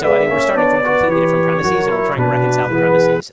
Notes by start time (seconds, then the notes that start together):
0.00 G#3 B3 D5 E5
0.28 A#3 C#4 C#5
0.54 B3 D4 D5
0.83 F#4 B4
1.06 E3 G4 C#5
1.62 F#3 F#4 A#4
1.89 E4
2.15 B2 D4 F#4 B4
2.68 E3 B3 G#4